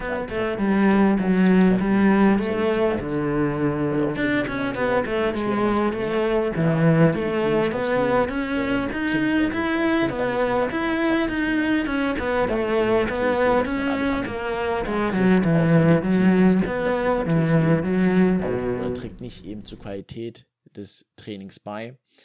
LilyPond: \new Staff \with { instrumentName = "cello" } { \time 4/4 \tempo 4 = 101 b8 a8 g4 fis4 g4 | a4 d2 d'8 cis'8 | b8 a8 gis4 a4 e4 | a4 b4 cis'4 dis'4 |
e'4 b4 e'4 dis'4 | cis'8 b8 a4 b4 cis'4 | ais4 gis8 fis8 e4 fis4 | b4 e4 fis4 b,4 | }